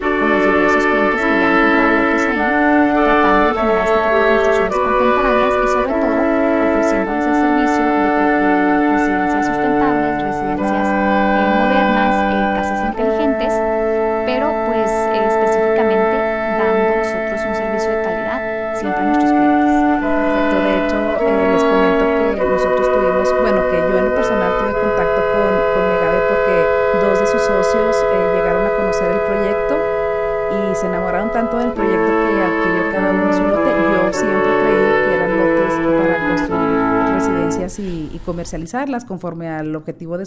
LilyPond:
<<
  \new Staff \with { instrumentName = "flute" } { \time 4/4 \tempo 4 = 51 d''4 e''4 fis''4 e''4 | d''4 e''4 fis''2~ | fis''4 g''2 e''4~ | e''1 |
fis''4 e''2 dis''4~ | dis''4 e''2.~ | e''2. cis''4 | d''4 cis''8 b'4. a'4 | }
  \new Staff \with { instrumentName = "oboe" } { \time 4/4 a'2~ a'8 d''8 cis''4 | b'4 a'2.~ | a'4 b'2 a'4~ | a'1~ |
a'4 b'4 cis''4 b'4~ | b'1~ | b'2. a'4~ | a'8 gis'8 a'4. gis'8 e'4 | }
  \new Staff \with { instrumentName = "clarinet" } { \time 4/4 fis'4 e'4 d'8 a'4 g'8 | fis'4 e'4 d'2~ | d'2. cis'4~ | cis'1 |
d'2 cis'4 fis'4~ | fis'8 a'8 gis'2.~ | gis'2. e'4 | d'8 e'8 fis'4 e'8. d'16 cis'4 | }
  \new Staff \with { instrumentName = "bassoon" } { \time 4/4 d'4 cis'4 d'4 a4 | b4 cis'4 d'2 | d4 g2 a4~ | a1 |
d'4 gis4 ais4 b4 | b,4 e2.~ | e2. a8 gis8 | fis8 e8 d4 e4 a,4 | }
>>